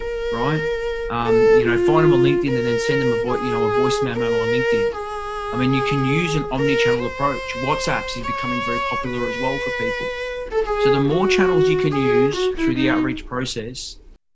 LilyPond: \new Staff \with { instrumentName = "viola" } { \time 4/4 \tempo 4 = 146 ais'2. a'4 | f'2 ais'2 | gis'2 ais'2 | gis'1 |
ais'4 c''2. | cis''2 b'2~ | b'4. a'8 gis'4 fis'4~ | fis'4 gis'4 fis'8 e'8 dis'4 | }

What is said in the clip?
right? Um, you know, find them on LinkedIn and then send them a voice, you know, a voice memo on LinkedIn. I mean, you can use an omni-channel approach. WhatsApps is becoming very popular as well for people. So the more channels you can use through the outreach process,